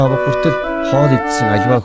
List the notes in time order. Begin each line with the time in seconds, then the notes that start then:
0.00 B3 F#4 B4 D5
0.62 C#4 E4 E5
0.92 A4
1.19 D4 F#5
1.54 C#4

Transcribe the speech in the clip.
авах хүртэл хоол идсэн альва